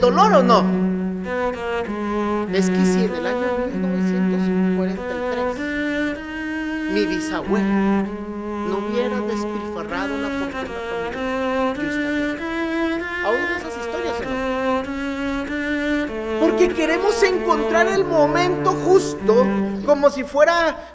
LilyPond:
\new Staff \with { instrumentName = "cello" } { \time 4/4 \tempo 4 = 97 fis2 b8 ais8 gis4 | fis4 b4 fis2 | b4 d'4 dis'2 | g4 gis2. |
cis'4 c'16 ais8. c'4 d'4 | e'4 f'4 ais4 c'4 | cis'4 d'4 a4 ais4 | a4 d2 g4 | }